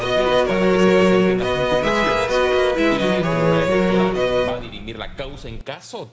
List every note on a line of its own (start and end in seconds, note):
0.00 0.47 B3
0.00 1.82 F#4
0.00 0.23 D#5
0.00 0.46 D#5
0.25 0.45 B4
0.45 1.39 F#3
0.45 1.36 A#4
0.45 1.38 C#5
1.39 1.83 B3
1.39 3.68 B4
1.39 1.83 D#5
1.82 2.06 G#3
1.82 2.28 G#4
1.82 2.28 E5
2.08 2.27 A#3
2.27 2.50 B3
2.27 2.74 F#4
2.27 2.75 D#5
2.53 2.76 A#3
2.74 3.00 G#3
2.74 2.97 E4
2.74 2.98 E5
2.98 3.20 F#3
2.98 3.22 F#4
2.98 3.21 D#5
3.20 3.66 E3
3.20 3.68 G#4
3.20 4.13 C#5
3.67 4.12 F#3
3.67 4.60 F#4
3.67 4.14 A#4
4.13 4.59 B2
4.13 4.61 B4
4.13 4.59 D#5